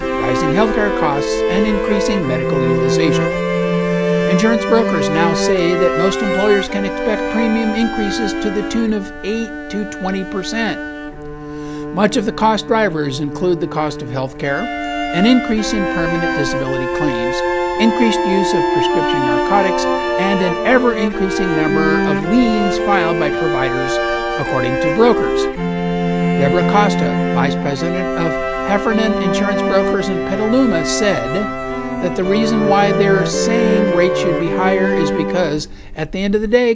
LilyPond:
<<
  \new Staff \with { instrumentName = "violin" } { \time 4/4 \tempo 4 = 54 c''2. d''4~ | d''4 e''8 fis''8 g''2 | fis''1~ | fis''4 f''4 g''4 a''4~ |
a''2. g''4 | f''8 g''2~ g''8 f''4~ | f''4 e''4 d''4 e''4~ | e''4 d''4 c''4 b'4 | }
  \new Staff \with { instrumentName = "violin" } { \time 4/4 g'4 a'8 b'8 c''2 | b'4 c''4 b'4 a'4~ | a'1~ | a'2 c''2~ |
c''4 d''2 g'4 | c''4 d''4 c''8 g'8 a'4~ | a'4 g'2.~ | g'4 fis'8 g'8 a'8 fis'8 g'4 | }
  \new Staff \with { instrumentName = "viola" } { \time 4/4 e'2 g'4 a'4 | g'2 d'4 e'4 | d'1~ | d'2 e'4 f'4~ |
f'2. e'4 | f'2 e'4 c'4~ | c'2 b4 c'4~ | c'8 b8 a4 d'2 | }
  \new Staff \with { instrumentName = "cello" } { \time 4/4 c'8 b8 a4 e4 f4 | g4 c'4 b4 cis'4 | d'2 d2~ | d4 d'4 c'4 f'4 |
e'4 d'8 c'8 ais8 a8 ais8 g8 | a4 ais4 c'4 f4~ | f4 c'4 g4 c4~ | c4 d8 e8 fis8 d8 g4 | }
>>